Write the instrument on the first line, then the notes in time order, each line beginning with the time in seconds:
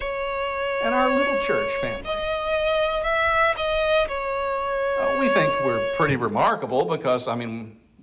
violin
0.00 C#5
2.04 D#5
3.03 E5
3.56 D#5
4.07 C#5